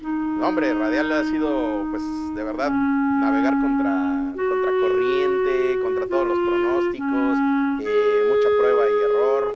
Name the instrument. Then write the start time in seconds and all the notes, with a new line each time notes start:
clarinet
0.00 D#4
2.61 C#4
4.34 F#4
6.08 F4
6.95 C#4
7.82 G#4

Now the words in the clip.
No, hombre, Radial ha sido, pues, de verdad, navegar contra, contra corriente, contra todos los pronósticos, eh, mucha prueba y error.